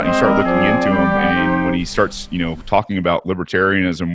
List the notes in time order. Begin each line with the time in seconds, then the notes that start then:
0.00 G#3 C4 C5 D#5
0.23 G3 A#4
0.43 F3 G#4 D5
0.88 G3 G4
1.12 B3
1.33 C3 D#4 C5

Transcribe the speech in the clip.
And you start looking into him, and when he starts, you know, talking about libertarianism,